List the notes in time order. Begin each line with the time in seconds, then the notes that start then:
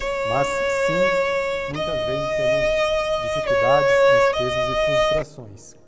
0.00 C#5
1.74 D#5
3.46 C#5
4.33 D#5